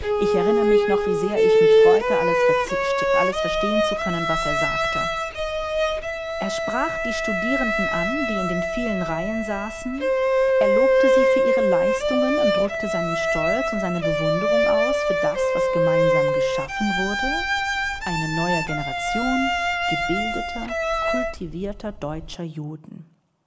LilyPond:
\new Staff \with { instrumentName = "violin" } { \time 4/4 \tempo 4 = 90 gis'2 a'4 b'4 | cis''4 dis''4 e''2 | dis''4 e''2.~ | e''2. c''4~ |
c''2 d''4 e''4~ | e''4 d''2 c''4~ | c''4 g''2 a''4 | f''2. e''4 | }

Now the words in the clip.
Ich erinnere mich noch, wie sehr ich mich freute, alles, alles verstehen zu können, was er sagte. Er sprach die Studierenden an, die in den vielen Reihen saßen. Er lobte sie für ihre Leistungen und drückte seinen Stolz und seine Bewunderung aus für das, was gemeinsam geschaffen wurde. Eine neue Generation gebildeter, kultivierter deutscher Juden.